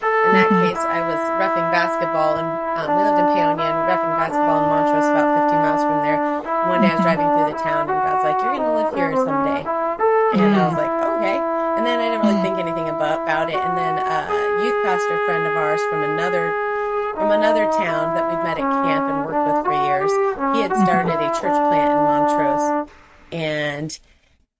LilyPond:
\new Staff \with { instrumentName = "trombone" } { \time 4/4 \tempo 4 = 84 a'4 e'2. | d'4 e'4 d'2~ | d'4 e'4 d'8 e'8 fis'4 | dis'8 cis'16 c'16 cis'8 e'8 a'8 gis'16 fis'16 e'4~ |
e'2. fis'4 | gis'1 | dis'4 e'4 cis'4 d'8 fis'8 | g'8 cis'8 fis'8 e'8 d'2 | }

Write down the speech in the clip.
In that case, I was roughing basketball, and um, we lived in Paonia, and roughing basketball in Montrose, about 50 miles from there. And one day I was driving through the town, and God's like, "You're going to live here someday." And I was like, okay. And then I didn't really think anything about, about it. And then a youth pastor friend of ours from another from another town that we'd met at camp and worked with for years. He had started a church plant in Montrose, and